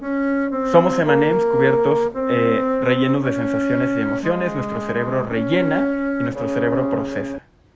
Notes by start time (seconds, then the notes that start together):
0.00 C#4
0.50 C4
1.05 A#3
2.13 C4
3.21 C#4
4.22 G#3
5.30 C#4
6.33 C#3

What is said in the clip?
somos emanems cubiertos, eh, rellenos de sensaciones y emociones, nuestro cerebro rellena y nuestro cerebro procesa,